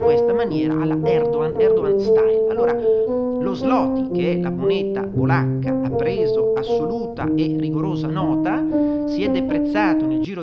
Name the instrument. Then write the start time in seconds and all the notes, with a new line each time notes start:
tuba
0.00 A#3
0.50 D#3
1.03 A#3
1.54 A3
1.81 G3
2.04 A3
2.55 A#3
2.81 A3
3.07 B3
3.60 C4
4.09 F3
4.61 G3
5.14 C3
5.64 C4
5.92 A#3
6.15 A3
6.67 A#3
7.19 D#3
8.18 D#4
8.71 D4
9.24 C4
9.48 D4
9.74 D#4